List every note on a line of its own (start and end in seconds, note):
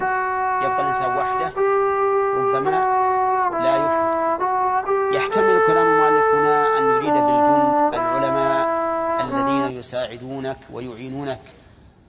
0.00 1.53 F#4
1.56 2.64 G4
2.64 3.51 F#4
3.51 4.39 E4
4.39 4.83 F#4
4.86 5.30 G4
5.30 7.04 A4
7.04 7.93 D4
7.94 9.26 E4
9.27 9.70 C#4